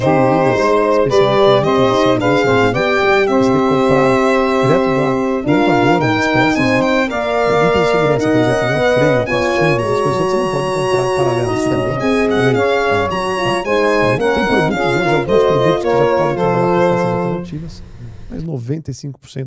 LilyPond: <<
  \new Staff \with { instrumentName = "violin" } { \time 4/4 \tempo 4 = 110 c''2 d''4 dis''4 | f''4 g''4 e''2~ | e''2 f''4 g''4 | gis''8 g''8 f''2 fis''4~ |
fis''4 gis''4 ais''2~ | ais''2 gis''8 fis''8 f''4 | ais''4 gis''4 fis''4 f''4 | dis''4 cis''4 c''2 | }
  \new Staff \with { instrumentName = "saxophone" } { \time 4/4 g'4 c''4 b'4 c''4 | b'8 c''8 d''4 c''2~ | c''2 ais'2 | c''4 d''2 dis''4~ |
dis''4 cis''2.~ | cis''4 dis''2 cis''4~ | cis''4 c''4 ais'4 gis'8 ais'8 | c''4 ais'4 a'2 | }
  \new Staff \with { instrumentName = "horn" } { \time 4/4 dis'2 g'2 | gis'4 g'2.~ | g'2 f'4 dis'4~ | dis'4 ais'2. |
b'4 f'4 fis'2~ | fis'2 gis'2 | fis'8 f'8 dis'4 cis'8 dis'8 f'4 | fis'8 f'2.~ f'8 | }
  \new Staff \with { instrumentName = "tuba" } { \time 4/4 c'4 gis4 g4 c'8 dis'8 | d'8 c'8 b8 g8 c'2~ | c'2 d'4 dis'4 | c'4 ais2 dis'8 cis'8 |
b8 cis'8 b8 ais8 gis8 fis4. | fis'8 f'8 dis'8 cis'8 c'4 cis'4 | fis4 gis4 ais8 c'8 cis'4 | a4 ais4 f2 | }
>>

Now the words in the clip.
genuínas, especialmente em itens de segurança do veículo. Você tem que comprar direto da montadora as peças, né? Itens de segurança, por exemplo, né, o freio, a pastilha, essas coisas todas você não pode comprar em paralelo. Isso é comprar... lei? É lei. Ah, tá. É lei. Tem produtos hoje, alguns produtos que já podem trabalhar com peças alternativas, Uhum. mas 95%,